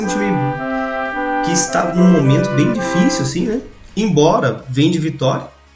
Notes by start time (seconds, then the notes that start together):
0.00 B3 D4 G4 G5
0.55 C4 E5
1.11 B3 D4 G5
1.67 C4 E5
1.95 E3 G4 C5
2.23 G3 B4 D5
2.48 F4
2.73 C3 E4 G4 C5